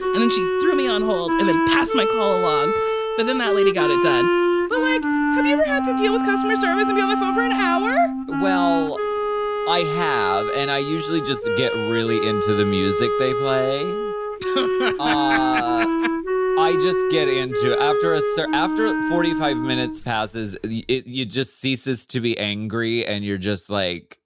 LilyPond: \new Staff \with { instrumentName = "clarinet" } { \time 4/4 \tempo 4 = 96 fis'2 e'4 a'4~ | a'4. g'8 f'4. dis'8 | d'4 c'2.~ | c'4~ c'16 cis'4 gis'4.~ gis'16~ |
gis'2~ gis'16 ais'4 gis'8.~ | gis'2. fis'4 | dis'4 e'4 fis'2 | gis'4. dis'2~ dis'8 | }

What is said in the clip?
And then she threw me on hold and then passed my call along. But then that lady got it done. But like, have you ever had to deal with customer service and be on the phone for an hour? Well, I have, and I usually just get really into the music they play. Uh, I just get into after a after 45 minutes passes, it it just ceases to be angry, and you're just like,